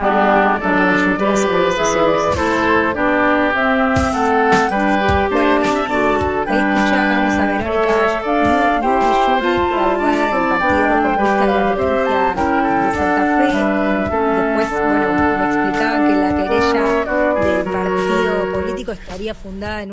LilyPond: <<
  \new Staff \with { instrumentName = "flute" } { \time 4/4 \tempo 4 = 102 g'4 d''2 e''8 d''8 | c''4 d''4 e''4 fis''4 | g''4 a''2 g''4~ | g''4 e''4 f''4 g''4 |
a''2 g''4. f''8 | e''8 a''8 g''4 fis''4 e''4~ | e''4 fis''2.~ | fis''8 e''8 d''4 cis''2 | }
  \new Staff \with { instrumentName = "oboe" } { \time 4/4 d'4 a'4 b'2 | a'4 g'2 a'4 | b'4 c''8 d''16 e''16 d''8 a'8 b'4~ | b'4 cis''4 d''4 c''4~ |
c''4 d''4.~ d''16 c''16 b'4 | c''4 ais'8 a'4. b'4 | a'1 | d''8 cis''8 fis'8 gis'8 ais'2 | }
  \new Staff \with { instrumentName = "clarinet" } { \time 4/4 b4 d'4 g'4 gis'4 | e'4 d'4 c'2 | d'8 g'4. fis'4 d'4~ | d'4 a'2 g'4 |
f'4. e'8 d'4 g'4~ | g'4 e'4 d'2 | cis'4 d'2. | cis'4 d'8 e'8 fis'2 | }
  \new Staff \with { instrumentName = "bassoon" } { \time 4/4 g4 fis4 g8 f8 e4 | a4 b4 c'4 a4 | g4 d'4 d4 g4~ | g4 a4 d'4 e'4 |
f'8 e'8 d'8 c'8 b8 a8 g4 | c'4 cis'4 d'4 g4 | a4 d2 d'4 | ais4 b4 fis2 | }
>>